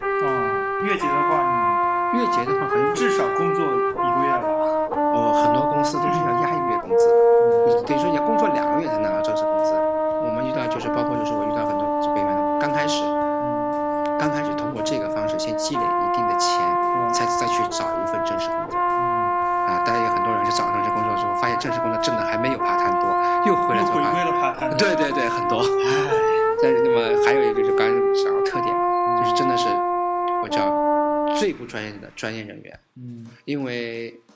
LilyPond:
\new Staff \with { instrumentName = "trombone" } { \time 4/4 \tempo 4 = 61 g'4 f'4. g'16 gis'16 g'4 | f'8 dis'8 d'4 f'4 ais4 | d'4 dis'2 d'4~ | d'2. dis'4 |
f'2 e'4 f'4~ | f'2 e'4 f'4~ | f'4 dis'8 f'8 g'8 a'8 ais'8 gis'8 | g'4 f'2 d'4 | }